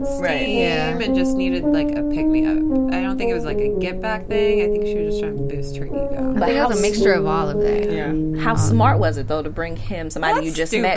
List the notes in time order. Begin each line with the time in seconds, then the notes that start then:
0.00 C#4
0.53 A#3
1.05 C4
1.62 D4
2.16 D#4
2.69 C4
3.20 A#3
3.49 G#3
3.73 F#3
4.29 G#3
5.35 C#3
5.91 C#4
6.16 C4
6.43 A#3
6.68 G#3
6.98 G3
7.51 G#3
8.02 D#3
8.55 G#2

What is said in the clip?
esteem Right. Yeah. and just needed like a pick me up. I don't think it was like a get back thing. I think she was just trying to boost her ego. I think it how was a mixture of all of that. yeah. how uh, smart was it though to bring him somebody Well, you that's just met